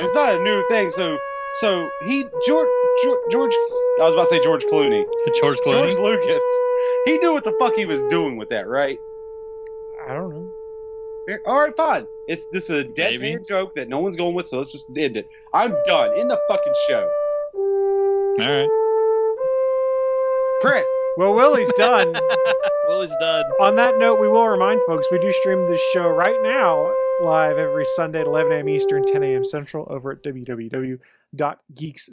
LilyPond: \new Staff \with { instrumentName = "horn" } { \time 4/4 \tempo 4 = 65 b'4 cis''4. b'4 ais'8 | b'4 gis'8 ais'8 b'2 | a'8 gis'8 a'2.~ | a'1~ |
a'4 d''2 g'4 | a'4 c''2 b'4 | c''8 d''8 e''8 c''4 b'8 c''4~ | c''2~ c''8 b'8 g'4 | }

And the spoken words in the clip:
It's not a new thing. So so he George George, George I was about to say George Clooney. George Clooney. George Lucas. He knew what the fuck he was doing with that, right? I don't know. All right, fine. It's this is a deadpan Maybe. joke that no one's going with, so let's just end it. I'm done. In the fucking show. All right. Chris. Well, Willie's done. Willie's done. On that note, we will remind folks we do stream this show right now live every Sunday at 11 a.m. Eastern, 10 a.m. Central over at www.geeks.live.